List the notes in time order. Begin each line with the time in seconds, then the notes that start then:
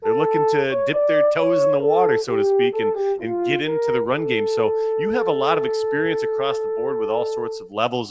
0.02 A4
0.68 C#5
0.93 D5
1.36 C#5
1.79 A4
2.27 G4
2.72 A4
2.95 G4
3.19 F4
3.63 A#4
4.10 A4